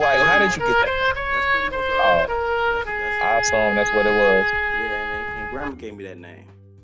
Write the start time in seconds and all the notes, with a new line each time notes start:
0.00 G#4
0.59 A#4
0.85 C5
1.15 C#5
1.71 C5
2.28 A#4
2.85 G#4